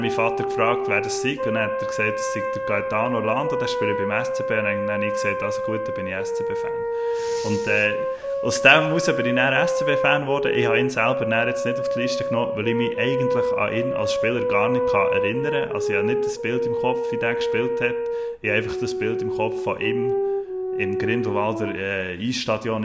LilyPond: \new Staff \with { instrumentName = "horn" } { \time 4/4 \tempo 4 = 88 g'2 c''2~ | c''4 b'4 c''2~ | c''4 ais'2~ ais'8 c''8 | cis''2 c''4 gis'4 |
cis''2~ cis''8 ais'8 b'4 | cis''4 b'4. ais'8 gis'4 | ais'2. fis'4~ | fis'4 g'4 fis'4. e'8 | }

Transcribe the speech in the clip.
mein Vater gefragt, wer das sei. Und dann hat er gesagt, das sei der Gaetano Orlando, der spielt beim SCB. Und dann habe ich gesagt, also gut, dann bin ich SCB-Fan. Und äh, aus dem heraus bin ich dann SCB-Fan geworden. Ich habe ihn selber dann jetzt nicht auf die Liste genommen, weil ich mich eigentlich an ihn als Spieler gar nicht erinnern kann. Also ich habe nicht das Bild im Kopf, wie der gespielt hat. Ich habe einfach das Bild im Kopf von ihm im Grindelwalder äh, Eisstadion